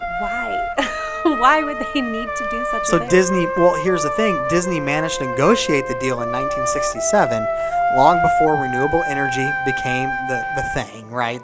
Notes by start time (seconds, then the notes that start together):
0.00 F5
0.75 D#5
2.26 D5
3.07 C5
3.84 D5
4.62 C5
6.16 D5
6.94 E5
7.70 F5
8.46 G5